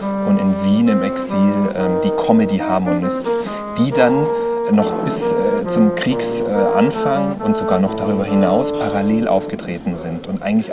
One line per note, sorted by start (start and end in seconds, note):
0.00 0.84 G3
0.84 1.28 C4
1.28 1.72 G3
1.75 2.58 D#3
2.58 2.79 D#4
2.85 3.01 D4
3.01 3.23 C4
3.24 3.44 A#3
3.44 3.88 G#3
3.90 4.75 A#3
4.75 5.19 A3
5.19 5.63 A#3
5.64 6.07 F3
6.09 6.52 A#2
6.53 6.92 A#3
6.92 7.13 A3
7.13 7.35 G3
7.38 7.82 A3
7.84 8.25 A2
8.25 9.55 D3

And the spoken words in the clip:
und in Wien im Exil ähm, die Comedy Harmonists, die dann noch bis äh, zum Kriegsanfang und sogar noch darüber hinaus parallel aufgetreten sind und eigentlich